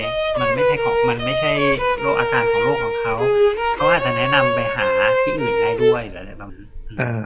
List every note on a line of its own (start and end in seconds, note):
0.00 0.36 D#5
0.36 0.56 C#5
0.56 0.76 B4
0.76 1.16 A#4
1.18 1.56 D#5
1.56 1.76 C#5
1.77 1.97 B4
1.97 3.17 A#4
3.17 3.57 G#4
3.57 3.77 A#4
3.78 3.97 C5
3.97 4.77 C#5
4.77 5.37 C5
5.37 5.77 A#4
5.79 5.99 A4